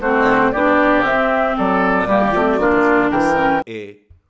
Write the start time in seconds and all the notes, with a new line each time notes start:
0.00 A3 C4 F#4 C5
0.52 B3 D4 G4 D5
1.02 C4 E5
1.57 F#3 A4 D5
2.06 G3 A#3 G4
2.34 A3 C4
2.58 A#3 D4 F4
3.10 E3 A#4 G5
3.35 C#4